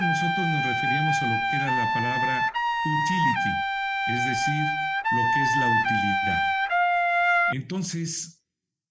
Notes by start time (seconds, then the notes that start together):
0.00 G5
1.67 A5
2.54 A#5
3.35 G5
5.04 A5
5.84 G5
6.70 F5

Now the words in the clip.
nosotros nos referíamos a lo que era la palabra utility, es decir, lo que es la utilidad. Entonces,